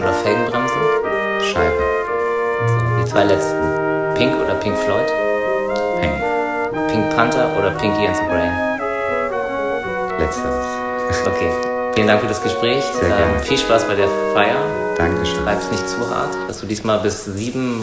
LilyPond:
<<
  \new Staff \with { instrumentName = "trumpet" } { \time 4/4 \tempo 4 = 116 ais'8 c''8 d''4 dis''4 f''8 dis''8 | d''2 ais'2~ | ais'4 dis''2 f''4~ | f''4 g''2 ais''4 |
gis''4 e''4 fis''4. e''8 | dis''1 | fis''4 dis''4 b'4 cis''4 | b'2 ais'2 | }
  \new Staff \with { instrumentName = "horn" } { \time 4/4 f'4 ais'2 c''4 | ais'4. gis'8 g'2~ | g'4 gis'8 ais'8 c''2 | ais'2. dis''4~ |
dis''4 cis''2 b'8 ais'8 | b'1 | cis''4 b'4 dis'4 ais'4 | gis'2 fis'2 | }
  \new Staff \with { instrumentName = "trombone" } { \time 4/4 d'8 dis'8 f'4 g'4 f'4~ | f'2 dis'2~ | dis'1 | d'4 dis'2 fis'4 |
dis'4 gis'4 fis'16 cis'8. fis'4~ | fis'1~ | fis'2 gis'4 dis'4~ | dis'4 cis'2. | }
  \new Staff \with { instrumentName = "tuba" } { \time 4/4 ais4. a8 g4 a4 | ais4 ais,4 dis2 | dis'8 cis'8 c'8 ais8 gis8 g8 gis8 f8 | ais4 dis2 dis'4 |
c'4 cis'8 b8 ais8 gis16 ais16 fis4 | b1 | ais4 b4 ais8 gis8 g4 | gis8 fis8 f4 fis2 | }
>>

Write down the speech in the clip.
oder Felgenbremsen? Scheibe. So, die zwei letzten. Pink oder Pink Floyd? Pink. Pink Panther oder Pinky and the Brain? Letzteres. Okay. Vielen Dank für das Gespräch. Sehr gerne. Ähm, viel Spaß bei der Feier. Dankeschön. Treib's nicht zu hart, dass du diesmal bis sieben